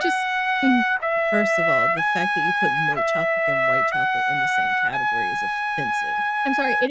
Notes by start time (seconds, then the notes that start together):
0.00 F#5
1.01 E5
1.96 G#5
2.95 E5
3.91 F#5
4.92 G#5